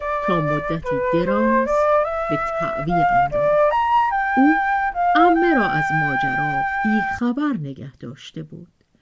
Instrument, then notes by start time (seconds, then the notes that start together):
flute
0.00 D5
0.83 B4
1.25 C5
1.65 D5
2.04 E5
2.88 F5
3.31 D5
3.70 A#5
4.10 G5
4.93 F5
5.34 G5